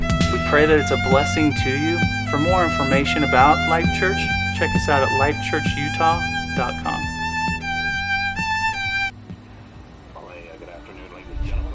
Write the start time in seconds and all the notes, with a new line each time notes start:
0.01 E5
0.77 F5
1.50 G5
2.26 E5
3.04 F5
3.79 G5
4.56 A5
5.31 G5
6.84 A5
7.60 G5
8.35 A5
8.73 G5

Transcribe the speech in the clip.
We pray that it's a blessing to you. For more information about Life Church, check us out at lifechurchutah.com. Well, hey, good afternoon, ladies and gentlemen.